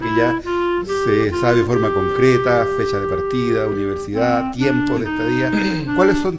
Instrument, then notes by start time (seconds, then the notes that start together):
clarinet
0.00 E4
0.43 F4
0.85 G4
1.28 F4
1.70 G4
4.12 C4
4.57 D4
5.02 D#4
5.84 D4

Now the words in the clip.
que ya se sabe de forma concreta, fecha de partida, universidad, tiempo de estadía? ¿Cuáles son